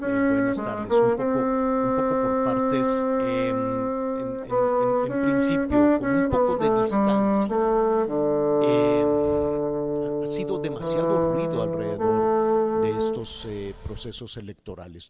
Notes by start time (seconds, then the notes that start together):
0.00 C#4
0.55 G#3
0.88 A#3
1.16 C4
4.48 B3
5.07 C#4
5.69 D4
6.00 C#4
6.29 B3
6.57 A3
6.90 G3
7.48 A3
8.06 D3
10.79 E3
11.97 A3